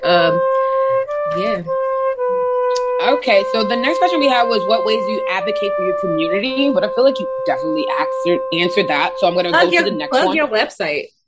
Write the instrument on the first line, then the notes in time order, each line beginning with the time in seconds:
saxophone
0.00 C5
1.05 D5
1.65 C5
2.15 B4
3.24 C5
5.37 D5
6.43 C5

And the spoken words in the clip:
Um, yeah. Okay, so the next question we had was what ways do you advocate for your community? But I feel like you definitely answered answered that. So I'm gonna go Plug, to the next one. plug one. your website.